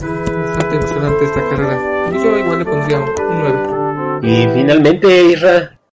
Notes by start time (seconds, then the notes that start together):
0.00 E3 E4 G#4 B4
1.06 A3 A4 C5
1.35 B3
1.58 D4 G4 D5
2.11 C4 E5
2.62 F#3 A3 A4 D5
2.92 C5
3.16 G3 D4 B4
3.44 G4
3.71 D3 A4
3.95 C4 F#4
4.22 E3 B3 E4 G4